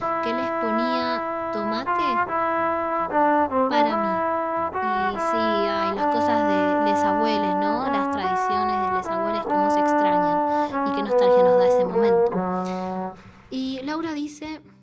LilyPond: \new Staff \with { instrumentName = "trombone" } { \time 4/4 \tempo 4 = 146 e'1~ | e'8 f'4 e'2 d'8~ | d'8 c'8 d'8 e'2 fis'8~ | fis'8 e'2 d'4.~ |
d'2. cis'4 | fis'2 e'4 d'4~ | d'2 cis'4 b4~ | b4 ais4 fis2 | }